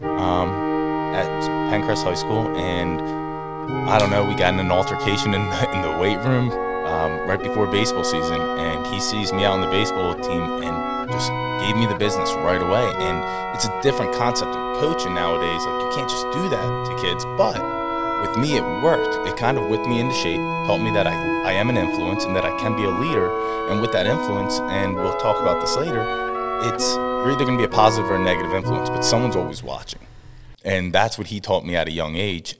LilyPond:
<<
  \new Staff \with { instrumentName = "oboe" } { \time 4/4 \tempo 4 = 65 ais'1 | fis''4 f''2 cis''4 | dis''2 e''4 dis''8 e''8 | fis''4 e''2 dis''4~ |
dis''2. e''4 | fis''4 gis''2.~ | gis''4 fis''2 e''4 | fis''8 e''8 dis''4 cis''4 b'4 | }
  \new Staff \with { instrumentName = "saxophone" } { \time 4/4 g'1 | gis'2. fis'4~ | fis'1 | b'4 cis''4 ais'4 b'4~ |
b'2. ais'4 | b'1 | cis''2 b'2 | cis''4 b'4 ais'4 fis'4 | }
  \new Staff \with { instrumentName = "saxophone" } { \time 4/4 dis'1~ | dis'4 cis'2. | b2 cis'4 b8 cis'8 | dis'4 cis'4 fis'2~ |
fis'2. e'4 | dis'4 e'2.~ | e'2 dis'4 gis'4 | fis'2 e'4 dis'4 | }
  \new Staff \with { instrumentName = "tuba" } { \time 4/4 dis1 | c4 cis4 cis'4 ais4 | b2 ais4 b4 | b,4 ais4 fis4 b4~ |
b2 b,4 cis'4 | b8 a8 gis8 fis8 e4 e'8 dis'8 | cis'8 b8 a4 b4 cis'8 b8 | ais4 b4 fis4 b,4 | }
>>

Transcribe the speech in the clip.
Um, at Penncrest High School, and I don't know, we got in an altercation in the, in the weight room um, right before baseball season, and he sees me out on the baseball team and just gave me the business right away. And it's a different concept of coaching nowadays. Like you can't just do that to kids, but with me, it worked. It kind of whipped me into shape, taught me that I, I am an influence and that I can be a leader. And with that influence, and we'll talk about this later, it's you're either going to be a positive or a negative influence, but someone's always watching. And that's what he taught me at a young age.